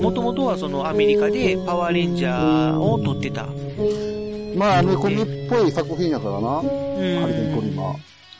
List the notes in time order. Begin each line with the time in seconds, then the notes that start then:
0.00 F#3
0.90 G#3
1.41 F#3
1.88 F3
2.38 D#3
2.85 C#3
3.77 G#3
4.71 C#3
6.61 C#4